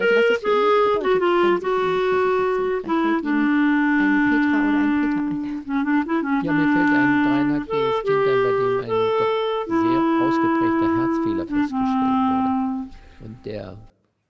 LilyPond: \new Staff \with { instrumentName = "clarinet" } { \time 4/4 \tempo 4 = 149 ais'4 gis'4. fis'8 f'4 | fis'2. e'4 | d'1~ | d'2 cis'8 d'8 e'8 cis'8 |
d'2. a'4 | g'2 a'2 | e'1~ | e'8 d'8 c'2. | }